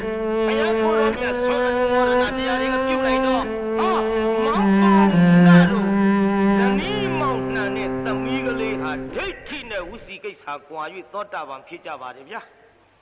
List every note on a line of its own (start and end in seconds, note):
0.00 1.13 A3
1.14 2.27 B3
2.28 3.41 C4
3.43 4.54 A3
4.54 5.10 G3
5.11 5.67 F3
5.67 6.80 G3
6.81 9.08 C3